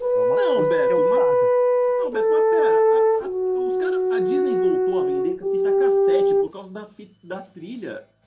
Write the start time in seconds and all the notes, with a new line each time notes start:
0.00 B4
2.12 A4
3.21 F#4
5.41 G4